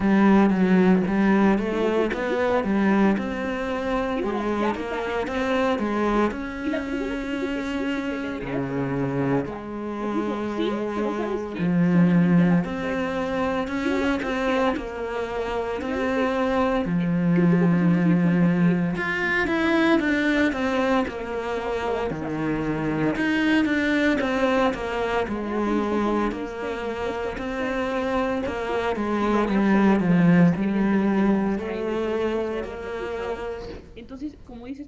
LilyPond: \new Staff \with { instrumentName = "cello" } { \time 4/4 \tempo 4 = 57 g8 fis8 g8 a8 b8 g8 c'4 | gis8 ais8 c'8 gis8 cis'2 | cis4 gis2 f4 | c'4 cis'8 c'8 ais4 c'4 |
f2 f'8 e'8 d'8 c'8 | ais4 dis4 dis'8 d'8 c'8 ais8 | gis4 ais4 c'4 ais8 gis8 | g8 f8 g4 a4 ais4 | }